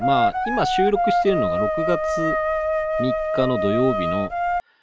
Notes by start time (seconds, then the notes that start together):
0.00 F5
0.32 F#5
0.44 G#5
0.59 F#5
0.94 F5
1.24 D#5
4.29 F5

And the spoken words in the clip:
まあ、今収録しているのが6月 3日の土曜日の、